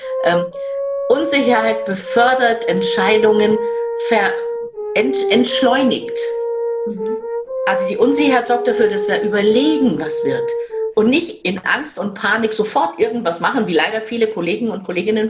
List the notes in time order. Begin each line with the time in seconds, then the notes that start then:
0.00 C5
0.51 C#5
2.03 C5
2.51 A#4
4.73 G#4
4.98 G4
5.47 C5
5.99 A#4
6.96 A4
7.20 A#4
7.47 C5
7.95 A#4
8.44 G#4
9.42 A4
9.94 A#4
10.69 A4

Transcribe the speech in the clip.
Ähm, Unsicherheit befördert Entscheidungen, ent, entschleunigt. Mhm. Also die Unsicherheit sorgt dafür, dass wir überlegen, was wird und nicht in Angst und Panik sofort irgendwas machen, wie leider viele Kollegen und Kolleginnen